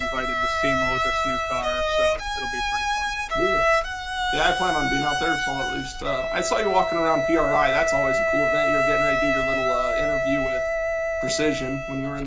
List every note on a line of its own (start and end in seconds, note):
0.00 1.62 E5
1.62 2.17 D#5
2.19 3.29 G#5
3.30 3.84 E5
3.84 6.04 F#5
6.05 12.24 E5